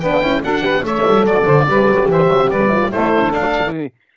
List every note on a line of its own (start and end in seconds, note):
0.00 0.21 B3
0.00 0.21 D4
0.00 0.41 B4
0.00 0.41 G5
0.21 0.42 C#4
0.21 0.42 E4
0.43 0.83 D4
0.43 0.61 F#4
0.43 0.63 A4
0.43 0.85 F#5
0.61 0.82 G4
0.61 0.83 B4
0.83 1.04 A3
0.83 1.66 A4
0.83 1.26 C#5
0.83 1.25 E5
1.06 1.24 G3
1.24 1.45 F#3
1.24 2.08 D5
1.24 1.45 D5
1.45 1.66 D3
1.45 1.65 C5
1.67 1.89 G3
1.67 2.70 G4
1.67 2.10 B4
1.89 2.08 F#3
2.08 2.27 E3
2.08 2.49 C5
2.08 2.50 E5
2.27 2.47 F#3
2.49 2.92 G3
2.49 2.91 B4
2.49 2.91 D5
2.71 2.90 F4
2.90 3.31 A3
2.90 3.31 E4
2.90 3.72 A4
2.90 3.32 C5
3.31 3.72 D4
3.31 3.72 F5